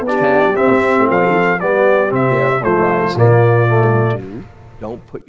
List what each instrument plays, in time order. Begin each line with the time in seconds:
0.00 tuba B3
0.07 trombone D4, horn G4, trumpet D5
0.54 trombone C4, tuba C4, trumpet E5
1.08 tuba F3, horn A4, trumpet F5
1.60 tuba G3, trombone B3, horn G4, trumpet D5
2.08 tuba C3, trombone C4, trumpet E5
2.63 tuba F3, trombone A3, horn F4, trumpet C5
3.15 tuba A#2, trombone A#3, trumpet D5
3.67 trombone A3